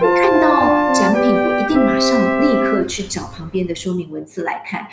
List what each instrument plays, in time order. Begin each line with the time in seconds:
0.00 trombone F4, tuba F4, horn C5, trumpet A5
0.31 tuba E4
0.58 tuba D4, horn D5
0.87 tuba C4
1.12 tuba B3, trombone G4, trumpet G5
1.71 tuba C4, horn C5, trumpet E5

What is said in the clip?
看到展品，我一定马上立刻去找旁边的说明文字来看。